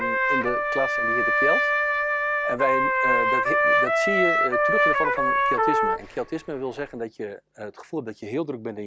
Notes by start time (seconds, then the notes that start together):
0.00 C5
0.44 D5
2.59 C5
3.44 D5
3.86 E5
4.51 D5
4.94 C#5
5.04 B4
5.15 C#5
5.57 A4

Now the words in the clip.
in de klas en die heette Kjeld. En wij, uh, dat, dat zie je terug in de vorm van Keltisme. En Keltisme wil zeggen dat je het gevoel hebt dat je heel druk bent in